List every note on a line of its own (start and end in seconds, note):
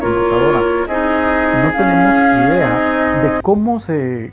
0.00 0.86 A#3
0.00 0.87 F4
0.00 0.88 A#4
0.00 0.86 C#5
0.86 1.73 C4
0.86 1.73 D#4
0.86 3.41 G#4
0.86 1.72 D#5
1.72 2.59 C#4
1.72 2.58 C#4
1.72 2.57 F5
2.57 3.41 C4
2.57 3.41 D#4
2.57 3.41 D#5